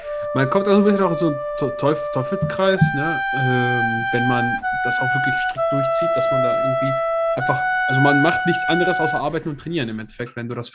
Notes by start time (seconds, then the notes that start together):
0.00 D5
2.76 G5
4.61 F#5
5.56 E5
7.37 F#5